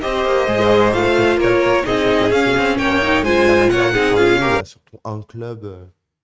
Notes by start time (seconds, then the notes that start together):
0.00 C4 G4 C5 D#5
0.24 A#3
0.47 G#3 G#4
0.92 A3 F4 F5
1.37 A#3 A#4 C#5
1.83 C4 D#4 G#4 D#5
2.30 C#4 F5
2.57 C4
2.78 A#3 C#5 G5
3.02 D#4
3.22 G#3 F4 C5 G#5
3.69 A#3 C#5 F#5
3.92 C4 D#4 G#4
4.14 C#4 F4 F5
4.40 G4 A#4